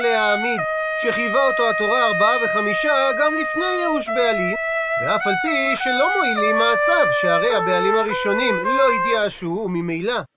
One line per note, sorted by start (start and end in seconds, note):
0.00 0.57 F#5
0.57 4.04 D#5
4.06 5.20 E5
5.20 5.47 F#5
5.47 5.76 E5
5.79 6.35 F#5
6.35 7.49 D5
7.49 8.07 A4
8.09 8.64 B4
8.64 9.22 C5